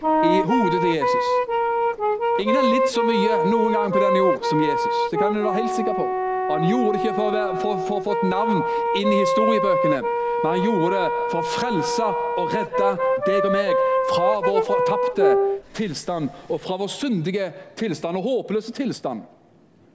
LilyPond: \new Staff \with { instrumentName = "saxophone" } { \time 4/4 \tempo 4 = 123 dis'4 ais'4 b'4 ais'4 | gis'8 ais'8 c''4 ais'2 | c''4 ais'4. gis'8 fis'4~ | fis'1~ |
fis'8 ais'2 c''4.~ | c''8 ais'2.~ ais'8~ | ais'2 b'8 c''8 d''4 | c''4. b'16 a'16 b'4 g'4 | }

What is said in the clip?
i hodet til Jesus. Ingen har lidd så mye noen gang på denne jord som Jesus. Det kan du være helt sikker på. Han gjorde det ikke for å, få et navn inn i historiebøkene, men han gjorde det for å frelse og redde deg og meg fra vår fortapte tilstand og fra vår syndige tilstand og håpløse tilstand.